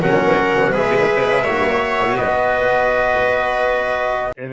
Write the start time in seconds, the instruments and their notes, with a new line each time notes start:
0.00 double bass F#3, trombone C#4, viola A#4, trumpet F#5
0.72 double bass G#3, trombone G#4, viola B4, trumpet E5
1.44 double bass A#3, trombone F#4, viola C#5
2.16 double bass B3, viola B4, trumpet D#5